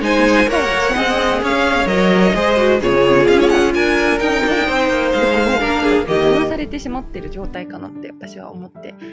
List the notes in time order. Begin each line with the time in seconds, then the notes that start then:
0.00 G#3 D#4 C5 G#5
0.46 A#3 A#4 C#5 F#5
0.94 C4 G#4 D#5
1.41 C#4 C#5 F5
1.86 F#3 A#4 D#5
2.34 G#3 G#4 C5
2.56 F#4
2.80 C#3 F4 G#4 C#5
3.27 C#4 F5
3.40 C#5
3.49 F#5
3.74 D4 A#4 G#5
4.18 D#4 G5
4.45 D4
4.66 C4 C5
4.89 A#3
5.12 G#3 F5
5.59 A#3 D4 A#4
5.82 G#4
6.05 D#3 A#3 G4 D#5